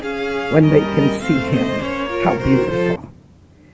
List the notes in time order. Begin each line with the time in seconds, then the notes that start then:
0.00 C#4 G#4 F5
0.61 G3 A#4 D#5
1.19 A3 C4 C5 F5
1.52 D#5
1.78 A#3 C#4 C#5
2.08 F4 A#4
2.38 D#3 F#4 C5
2.69 F3 F4 A4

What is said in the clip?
when they can see him, how beautiful.